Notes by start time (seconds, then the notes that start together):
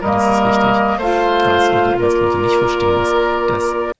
0.00 G3 A#3 A#4 D#5
0.97 A3 F4 C5 F5
1.98 A#3 A#4 D5